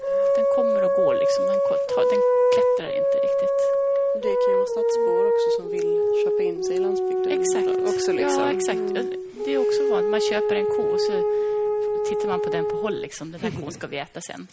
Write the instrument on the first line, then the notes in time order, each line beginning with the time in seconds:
horn
0.00 C#5
1.87 B4
2.83 C#5
4.21 B4
4.67 A#4
5.63 G#4
6.55 F#4
9.36 G#4